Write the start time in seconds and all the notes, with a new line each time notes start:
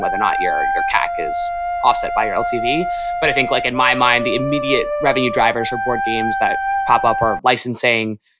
0.00 G5
0.93 F5
3.71 D5
5.54 G5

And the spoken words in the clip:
whether or not your your CAC is offset by your LTV. But I think like in my mind, the immediate revenue drivers for board games that pop up are licensing,